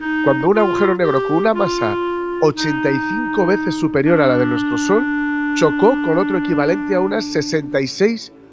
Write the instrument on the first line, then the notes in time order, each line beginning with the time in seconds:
clarinet
0.00 D#4
0.52 F4
1.00 G4
1.52 F4
2.53 D#4
4.01 D4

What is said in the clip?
cuando un agujero negro con una masa 85 veces superior a la de nuestro Sol chocó con otro equivalente a unas 66